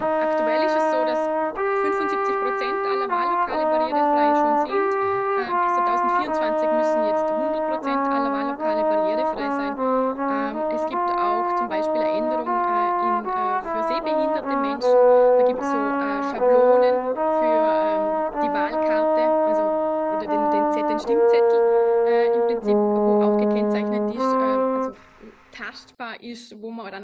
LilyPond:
\new Staff \with { instrumentName = "trombone" } { \time 4/4 \tempo 4 = 77 dis'2 g'2 | f'8 dis'8 d'4 g'4 f'4 | dis'2 cis'4 dis'4 | cis'8 c'8 cis'8 dis'8 f'4 dis'4 |
f'4 fis'8 e'8 dis'8 cis'8 b4 | cis'4 b4 dis'4. d'8 | dis'2 d'4 ais4~ | ais4 gis2 c'4 | }